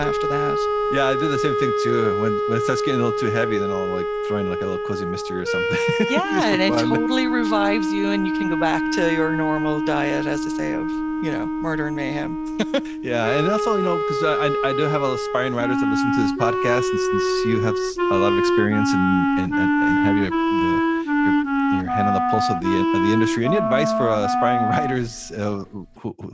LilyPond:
\new Staff \with { instrumentName = "clarinet" } { \time 4/4 \tempo 4 = 77 gis'1~ | gis'2. ais'4 | dis'1~ | dis'1~ |
dis'4 gis'2. | cis'4 fis'2 f'4 | cis'4 d'4 e'4 d'8 cis'8 | b4 e'4 a4 b4 | }